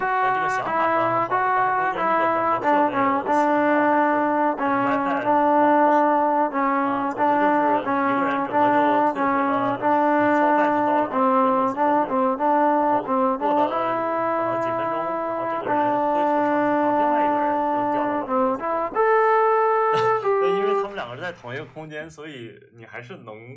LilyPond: \new Staff \with { instrumentName = "trombone" } { \time 4/4 \tempo 4 = 92 fis'4 e'4 fis'4 e'4 | d'8 cis'8 d'2 cis'4 | d'2 cis'4 d'4 | cis'4 d'4 cis'4 d'4~ |
d'4 c'4 d'8 c'8 d'4 | c'8 d'8 e'2. | d'1 | c'8 e'8 a'2 g'4 | }